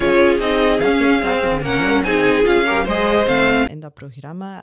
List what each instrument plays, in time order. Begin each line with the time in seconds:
0.00 cello C#4, viola F4, violin G#4 C#5
0.39 cello C4, viola D#4, violin D#5
0.80 cello C#4, viola C#4, violin F5
1.19 viola C4, cello C4
1.61 cello A#3, viola C#4, violin A#4 F#5
2.03 cello C4, viola D#4, violin G#4 G#5
2.43 cello C#4, viola F4, violin F5
2.66 viola G4, violin A#4
2.83 cello G#3, viola G#4, violin C5 D#5
3.25 cello A3, viola C4, violin F5